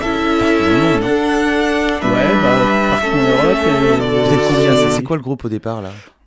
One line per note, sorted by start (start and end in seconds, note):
0.00 1.02 C#4
0.00 1.01 E4
0.00 2.00 A4
0.00 1.00 E5
1.01 3.01 D4
1.01 2.00 D4
1.01 2.01 F#5
2.00 3.00 G3
2.00 3.00 B4
2.00 3.99 E5
3.01 3.99 A3
3.01 4.02 C#4
3.01 4.99 A4
3.99 4.99 D3
3.99 4.99 F#4
3.99 4.99 D5